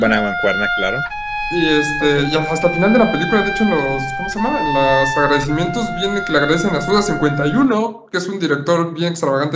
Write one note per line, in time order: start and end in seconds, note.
0.00 1.09 F5
1.10 2.19 G#5
2.21 4.36 G5
4.36 5.45 A5
5.47 7.65 F5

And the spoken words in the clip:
buena mancuerna, claro. Y este, y hasta el final de la película, de hecho, en los, ¿cómo se llama? En los agradecimientos viene que le agradecen a Suda51, que es un director bien extravagante